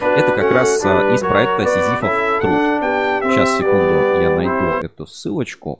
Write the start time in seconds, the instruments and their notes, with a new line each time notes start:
0.00 tuba B3, trombone D4, horn F#4, trumpet B4
0.39 tuba A3, trombone C#4, trumpet F#5
0.51 tuba B3
0.60 tuba A3
0.80 tuba G3, trombone D4, horn B4, trumpet B4
1.19 tuba F#3, trombone F#4, horn A#4, trumpet C#5
1.61 tuba B3, horn B4, trumpet D5
2.00 tuba C#4, trombone E4, horn A4, trumpet E5
2.40 trombone D4, tuba D4, trumpet F#5
2.80 tuba B3, horn G4, trumpet G5
3.21 tuba C4, trombone C4, trumpet E5
3.61 tuba G3, trombone B3, trumpet D5
4.42 tuba C4, trombone E4, trumpet C5
4.64 tuba B3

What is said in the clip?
Это как раз а, из проекта Сизифов труд. Сейчас, секунду, я найду эту ссылочку.